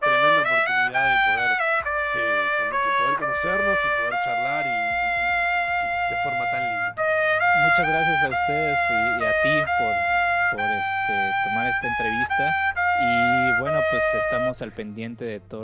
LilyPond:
\new Staff \with { instrumentName = "trumpet" } { \time 4/4 \tempo 4 = 132 d''4 e''8 fis''8 g''4 fis''8 e''8 | d''2 cis''4 d''4~ | d''4 f''2.~ | f''2.~ f''16 dis''8.~ |
dis''16 f''4 g''4 f''4.~ f''16~ | f''16 dis''4 f''2 g''8.~ | g''2 gis''4 g''4 | f''2 dis''2 | }